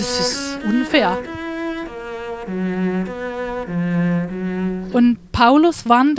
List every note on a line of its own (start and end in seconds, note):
0.00 0.31 B3
0.33 0.60 C#4
0.60 0.91 D#4
0.93 1.24 B3
1.25 1.86 E4
1.86 2.46 A#3
2.46 3.06 F#3
3.06 3.67 B3
3.67 4.28 F3
4.29 4.90 F#3